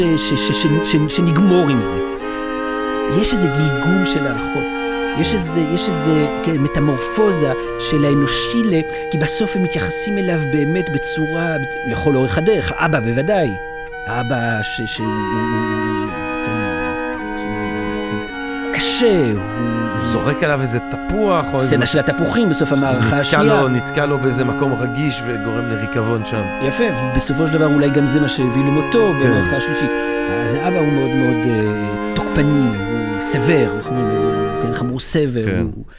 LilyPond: <<
  \new Staff \with { instrumentName = "oboe" } { \time 4/4 \tempo 4 = 55 c''4 cis''4 dis''4 f''4 | g''4 f''4 cis''4 d''4 | g''1~ | g''8. fis''4 ais''4 gis''4 fis''16~ |
fis''4.~ fis''16 dis''4 f''4~ f''16~ | f''1 | gis''4 f''8 fis''8 gis''2 | g''4 f''2 dis''4 | }
  \new Staff \with { instrumentName = "viola" } { \time 4/4 gis'4. g'8 gis'2 | ais'4 c''4 ais'2~ | ais'1~ | ais'4.~ ais'16 dis''2 b'16~ |
b'8. ais'4 gis'2~ gis'16~ | gis'1~ | gis'2 cis''4 ais'4~ | ais'4 c''4 ais'8 gis'8 g'4 | }
  \new Staff \with { instrumentName = "clarinet" } { \time 4/4 dis'4 cis'4 dis'4 cis'4~ | cis'4 c'4 f'2 | dis'1~ | dis'4.~ dis'16 fis'4 dis'4~ dis'16~ |
dis'8. cis'4 dis'4 cis'4~ cis'16~ | cis'1 | gis4 cis'8 dis'8 f'2~ | f'8 dis'4 d'16 c'16 d'4 ais4 | }
  \new Staff \with { instrumentName = "cello" } { \time 4/4 gis4 ais4 c'4 cis'4 | ais4 a4 ais4 ais,4 | dis1~ | dis4.~ dis16 dis'4 b4 gis16~ |
gis8. ais4 c'4 cis'4~ cis'16~ | cis'8. cis2~ cis16 cis'4 | c'4 cis'4 cis4 d'4 | dis'4 gis4 ais4 dis4 | }
>>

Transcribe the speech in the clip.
ש, ש, ש, ש, שנגמור עם זה. יש איזה גלגול של האחות. יש כן. איזה, יש איזה כן, מטמורפוזה של האנושי, ל... כי בסוף הם מתייחסים אליו באמת בצורה, לכל אורך הדרך, האבא בוודאי. האבא ש, שהוא, הוא, הוא, הוא, כן, הוא, הוא, הוא, כן, קשה, הוא... הוא זורק עליו איזה תפוח, או איזה... סצנה של התפוחים בסוף המערכה השנייה. לו, נתקע לו באיזה מקום רגיש וגורם לריקבון שם. יפה, ובסופו של דבר אולי גם זה מה שהביא למותו כן. במערכה השלישית. אז האבא הוא מאוד מאוד uh, תוקפני, הוא סבר, איך אומרים, הוא כן, חמור סבר, כן. הוא